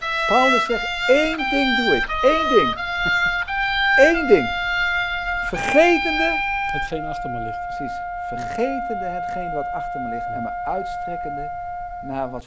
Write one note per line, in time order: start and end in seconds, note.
0.01 0.68 E5
0.68 1.37 F5
1.38 2.07 G5
2.08 2.76 D#5
2.76 3.45 F5
3.47 4.13 G5
4.13 5.51 F5
5.53 6.91 G5
6.91 12.41 F5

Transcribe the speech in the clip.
Paulus zegt, één ding doe ik. Eén ding. Eén ding. Vergetende, Hetgeen achter me ligt. precies, vergetende hetgeen wat achter me ligt. Ja. En me uitstrekkende naar wat